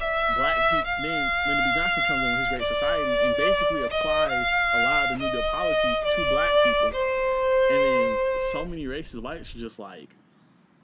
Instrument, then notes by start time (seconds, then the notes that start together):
violin
0.00 E5
0.84 F5
2.59 D5
3.90 D#5
4.28 F5
5.19 D#5
6.04 D5
6.92 C5